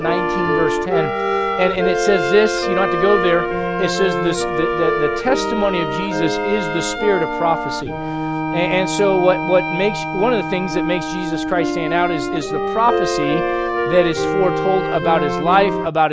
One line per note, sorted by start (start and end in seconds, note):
0.00 0.45 A#3
0.00 0.87 D4
0.00 0.88 F4
0.00 0.87 D5
0.45 0.87 A3
0.87 1.74 G3
0.87 1.73 G4
0.87 1.76 A#4
0.87 1.77 E5
1.73 2.61 A3
1.73 5.21 F4
1.73 3.05 C5
1.73 2.61 F5
2.61 3.47 A#3
2.61 3.48 D5
3.05 3.92 A#4
3.49 4.37 F3
3.49 4.36 C5
3.93 4.33 A4
4.33 4.80 A#3
4.33 6.07 A#4
4.33 5.23 D5
4.80 5.23 A3
5.22 6.11 G3
5.22 6.96 D#4
5.22 6.10 D#5
6.10 6.96 G#3
6.10 6.97 C5
6.10 7.84 F5
6.96 7.83 A#3
6.96 7.83 D4
6.96 12.84 A#4
7.84 10.66 D#3
7.84 11.54 D#4
7.84 11.55 G5
10.66 11.53 D#4
11.53 12.39 D4
11.53 12.41 F4
11.53 12.39 F5
12.39 12.82 G3
12.39 12.84 G4
12.39 13.26 D#5
12.84 13.27 A3
12.84 14.11 F4
12.84 13.71 C5
13.26 14.14 A#3
13.26 14.13 D5
13.74 15.01 A#4
14.11 14.99 D#3
14.11 14.98 G4
14.11 15.87 C5
14.99 15.86 F3
14.99 15.43 F4
14.99 15.43 A4
15.43 15.87 D#4
15.43 15.87 G4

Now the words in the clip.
19, verse 10. And, and it says this, you don't have to go there. It says this the, the, the testimony of Jesus is the spirit of prophecy. And, and, so, what, what makes one of the things that makes Jesus Christ stand out is, is the prophecy that is foretold about his life, about